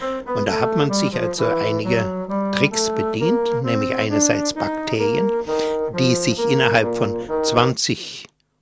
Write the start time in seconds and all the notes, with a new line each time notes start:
0.00 C4
0.25 B3
0.47 A3
0.88 G3
1.12 F3
1.37 E3
1.83 F#3
2.28 G3
2.70 A3
3.19 A#3
3.63 C4
4.08 D4
4.55 D#4
4.98 A#3
5.46 D#3
5.92 F3
6.36 A#3
6.80 A#2
7.27 D#3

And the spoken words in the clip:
Und da hat man sich also einige Tricks bedient, nämlich einerseits Bakterien, die sich innerhalb von 20